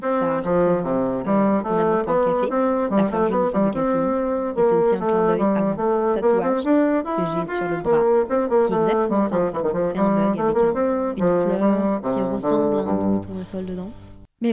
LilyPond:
\new Staff \with { instrumentName = "bassoon" } { \time 4/4 \tempo 4 = 145 c'4 f4 c4 g4 | a4 b4 c'4 g8 a8 | b8 g8 c'2 ais4 | a4 g4 a4 ais8 c'8 |
d'4 e'4 f'4 ais4 | c'8 ais8 a4 g8 f8 e16 dis16 f8 | g4 a8 ais8 c'4 f4 | g4 c4 d4 g,4 | }